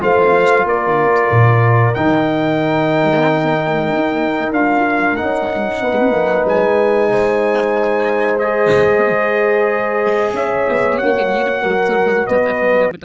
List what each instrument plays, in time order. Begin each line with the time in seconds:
0.00 tuba A3, trombone F4, horn C5, trumpet F5
0.64 tuba A#3, horn A#4, trumpet D5
1.31 tuba A#2
1.94 tuba D#3, trombone D#4, trumpet G5
3.88 tuba D#4
4.51 tuba D4, trombone F4, trumpet F5
5.16 tuba C#4, trombone D#4, trumpet F#5
5.81 tuba B3, horn B4
6.12 tuba A#3
6.45 tuba G#3, trumpet G#5
7.11 horn C5
8.38 trombone G#4, trumpet D#5
10.33 tuba C#4, horn C#5, trumpet E5
10.68 tuba B3
10.97 tuba A#3, trombone F#4, trumpet F#5
11.62 tuba F#3, horn A#4
12.26 tuba B3, horn B4, trumpet D#5